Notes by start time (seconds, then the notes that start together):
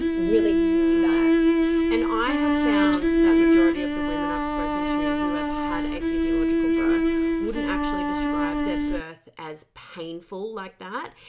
0.00 E4
2.25 D4
3.01 E4
3.75 D4
6.00 E4
7.54 D4